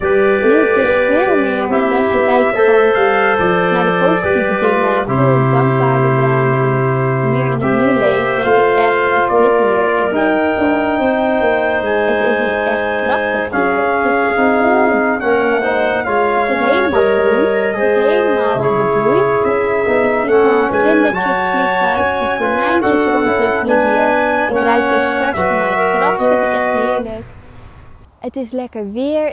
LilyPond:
<<
  \new Staff \with { instrumentName = "trumpet" } { \time 4/4 \tempo 4 = 71 d''2 e''4. f''8 | d''2 c''2~ | c''4 e''4 f''4 d''4 | g''2 gis''2 |
f''2 fis''4 f''4 | dis''2 cis''4 e''4 | fis''8 gis''8 a''4 gis''4 fis''4 | gis''4 fis''4 e''4 dis''4 | }
  \new Staff \with { instrumentName = "clarinet" } { \time 4/4 b'2 g'4 c''4~ | c''4 b'4 g'2~ | g'4 c''2 ais'4~ | ais'4 c''2. |
gis'2 ais'8 c''8 cis''4~ | cis''4 c''4 gis'2 | a'8 b'8 cis''4. b'8 a'4 | b'4 cis''4 b'8 ais'8 b'4 | }
  \new Staff \with { instrumentName = "trombone" } { \time 4/4 g'2 e'4 a'4~ | a'4 g'8 f'8 e'2~ | e'4 g'4 f'2 | dis'1 |
cis'4 dis'4 cis'8 dis'8 f'8 cis'8 | ais'4 gis'4 e'4. dis'8 | cis'4 fis'4. f'8 fis'8 e'8 | d'4 cis'4 fis'2 | }
  \new Staff \with { instrumentName = "tuba" } { \time 4/4 g8 a8 b8 g8 c'8 b8 a8 g8 | f4 g4 c2~ | c4 c'8 ais8 a4 ais4 | dis'8 d'8 c'8 ais8 gis2 |
cis'4 c'4 ais4 gis4 | g4 gis4 cis4 cis'8 b8 | a8 gis8 fis4 cis'4 d'8 cis'8 | b4 ais4 fis4 b4 | }
>>